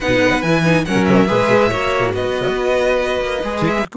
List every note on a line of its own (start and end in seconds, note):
0.00 0.42 B3
0.00 0.45 D#4
0.00 0.85 B4
0.00 0.42 F#5
0.42 0.85 E3
0.42 0.64 E4
0.42 0.84 G#5
0.64 0.86 D#4
0.85 1.29 F#3
0.85 1.27 C#4
0.85 1.27 A#4
0.85 1.04 F#5
1.04 2.11 E5
1.27 1.71 G#3
1.27 1.70 G#4
1.27 1.69 B4
1.69 2.13 A#3
1.69 3.41 F#4
1.69 2.11 C#5
2.13 3.20 B3
2.13 3.85 B4
2.13 3.65 D#5
3.21 3.42 A#3
3.43 3.85 G#3
3.43 3.85 G#4
3.67 3.85 E5